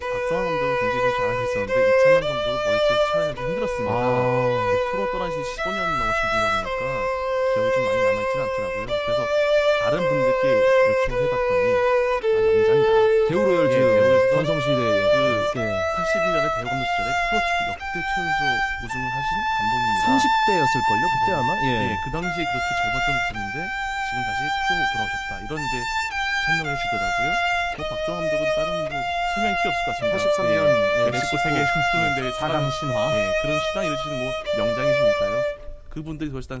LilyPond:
\new Staff \with { instrumentName = "violin" } { \time 4/4 \tempo 4 = 54 b'4. c''8 d''4 b'4~ | b'4 e''4 c''2 | d''4 c''4 b'4 a'4 | c''4 d''4 e''4 f''4 |
g''4 a''2. | f''4 g''2 a''8 g''8 | f''4 dis''4 f''4 d''4 | f''4 dis''2 d''4 | }